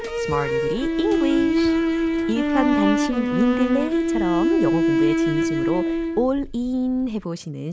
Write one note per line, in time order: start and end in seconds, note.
0.00 0.78 A#4
0.80 2.35 E4
2.35 3.11 D4
3.11 3.89 B3
3.91 6.25 E4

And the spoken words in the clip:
Smarty Weedy English 일편단심 민들레처럼 영어 공부에 진심으로 올인 해보시는